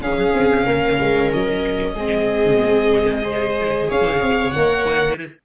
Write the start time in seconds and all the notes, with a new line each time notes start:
0.00 C#4 G#4 F5
0.33 C4
0.65 A#3 A#4
0.99 G#3
1.32 F#3 D#5
1.94 G#3 C4 G#4
3.23 G#4 C5
3.89 C#4 C#5 F5
4.21 C4
4.50 A#3 A#4 F#5